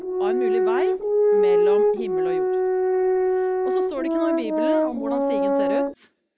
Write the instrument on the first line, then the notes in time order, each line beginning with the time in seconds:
horn
0.00 F#4
1.00 G#4
1.95 F#4
3.96 E4
4.42 D#4
4.94 C#4